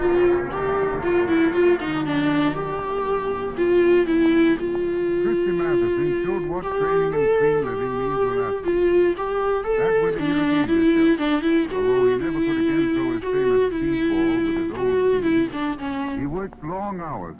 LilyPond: \new Staff \with { instrumentName = "viola" } { \time 4/4 \tempo 4 = 118 f'4 g'4 f'8 e'8 f'8 dis'8 | d'4 g'2 f'4 | e'4 f'2.~ | f'4 g'4 a'4 g'4~ |
g'4 f'4 g'4 a'4 | d'4 e'4 d'8 e'8 fis'4 | e'2 fis'4 e'4~ | e'4 fis'4 e'8 d'8 cis'4 | }